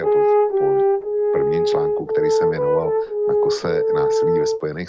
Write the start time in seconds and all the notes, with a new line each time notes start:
0.02 G#4
0.50 G4
1.01 G#4
2.06 A4
2.55 B4
2.81 A4
3.07 G#4
3.61 A4